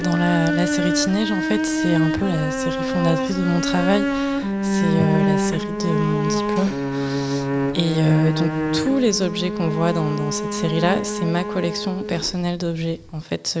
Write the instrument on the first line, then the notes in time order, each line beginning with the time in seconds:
cello
0.00 D4
1.08 D#4
2.20 C4
3.30 C#4
4.41 G3
5.55 G#3
6.69 C#3
7.74 D#3
8.87 G#3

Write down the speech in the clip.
dans la, série Teenage, en fait, c'est un peu la série fondatrice de mon travail. C'est euh, la série de mon diplôme. Et euh, donc tous les objets qu'on voit dans, cette série-là, c'est ma collection personnelle d'objets. En fait,